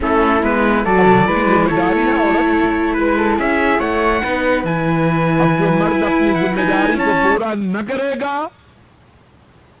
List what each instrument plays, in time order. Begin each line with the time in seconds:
0.00 cello A3, viola C#4, flute E4, trumpet A4
0.42 cello G#3, viola B3, trumpet B4
0.84 cello F#3, viola F#4, flute A4, trumpet D5
1.26 cello G#3, viola E4, flute B4
1.66 cello A3, flute A4, trumpet C#5
2.93 cello G#3, trumpet B4, flute B4
3.17 flute A4
3.37 cello C#4, flute G#4, trumpet E5
3.79 cello A3, flute C#5, trumpet F#5
4.22 cello B3, viola D#4, flute B4
4.63 cello E3, viola E4, trumpet G#5
5.90 cello E4
6.34 trumpet F#5
6.55 cello D#4, trumpet G#5
6.94 cello C#4, flute C#5, trumpet A5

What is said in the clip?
اور گھر کی ذمہ داری ہے عورت کی۔ اب جو مرد اپنی ذمہ داری کو پورا نہ کرے گا